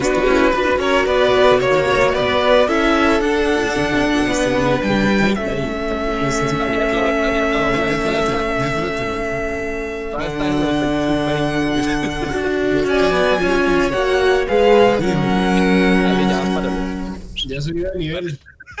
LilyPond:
<<
  \new Staff \with { instrumentName = "violin" } { \time 4/4 \tempo 4 = 112 b'4. cis''8 d''4 cis''4 | d''4 e''4 fis''2~ | fis''4 g''4 e''2~ | e''1~ |
e''2. fis''4~ | fis''1 | gis''2 fis''4 f''4 | fis''1 | }
  \new Staff \with { instrumentName = "violin" } { \time 4/4 fis'4 b'8 ais'8 b'4 cis''4 | b'4 a'2. | b'2 a'2~ | a'1~ |
a'1~ | a'1 | d''4 cis''2 b'4 | ais'1 | }
  \new Staff \with { instrumentName = "viola" } { \time 4/4 d'8 e'8 fis'2.~ | fis'4 e'4 d'2~ | d'2 cis'2~ | cis'1~ |
cis'2. d'4~ | d'2. fis'4~ | fis'4 f'4 fis'4 gis'4 | cis'1 | }
  \new Staff \with { instrumentName = "cello" } { \time 4/4 b8 cis'8 d'8 cis'8 b4 ais4 | b4 cis'4 d'2 | b4 g4 a2~ | a1~ |
a2. d4~ | d2. d'4 | cis'8 b8 cis'4 ais4 gis4 | fis1 | }
>>